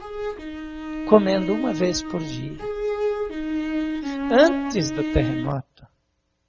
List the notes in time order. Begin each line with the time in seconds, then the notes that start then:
0.00 G#4
0.38 D#4
2.59 G#4
3.30 D#4
4.02 C#4
4.74 D#4